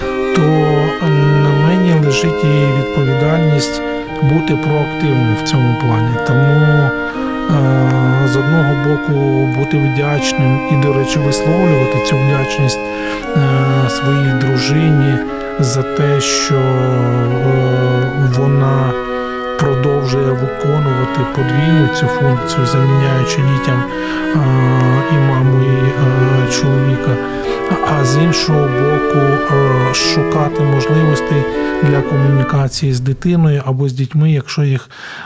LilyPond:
<<
  \new Staff \with { instrumentName = "oboe" } { \time 4/4 \tempo 4 = 59 dis''2 f''2 | g''2 f''4 dis''8 f''8~ | f''4 g''2 gis''4~ | gis''4 fis''2 e''4~ |
e''4 fis''4 dis''2 | e''4 fis''4 e''8 dis''8 cis''8 b'8 | cis''4 b'2 cis''4 | d''2 cis''4 b'8 cis''16 d''16 | }
  \new Staff \with { instrumentName = "violin" } { \time 4/4 g'8 gis'8 ais'4 c''4 ais'4~ | ais'1~ | ais'2 c''2~ | c''4 cis''4 gis'2~ |
gis'4 fis'2. | gis'8 ais'8 b'2. | ais'4 fis'4. g'4 fis'8~ | fis'4 b'8 gis'8 a'2 | }
  \new Staff \with { instrumentName = "cello" } { \time 4/4 dis'2. d'4 | dis'2 d'4 dis'4 | f'4 dis'2.~ | dis'4 cis'4 dis'4 cis'4~ |
cis'2 b2~ | b8 cis'8 dis'8 b8 gis'4 cis'8 dis'8 | e'4 d'2 e'4 | d'4 e'2 fis'8 d'8 | }
  \new Staff \with { instrumentName = "tuba" } { \time 4/4 c'4 g4 gis4 ais4 | dis2 ais4 c'4 | d'4 dis'4 c'4 gis4~ | gis4 ais4 c'4 cis'4~ |
cis'4 ais4 b2 | gis4 dis4 e4 fis4~ | fis4 b,4 b4 ais4 | b8 a8 gis8 e8 a8 b8 d'8 b8 | }
>>